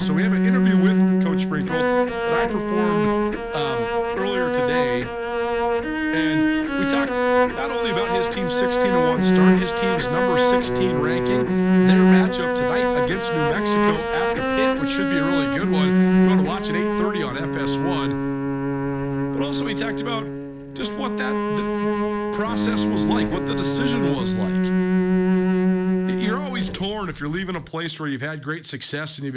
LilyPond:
\new Staff \with { instrumentName = "cello" } { \time 4/4 \tempo 4 = 72 fis2 b8 ais8 gis4 | ais4 b4 ais4 dis'4 | cis'8 b8 ais4 b4 fis8 ais8 | b8. b,4 fis4 b4 ais16~ |
ais16 gis8 ais8 c'8 cis'4 fis4 gis16~ | gis8. cis2.~ cis16~ | cis4 gis2 gis,4 | cis4 fis2. | }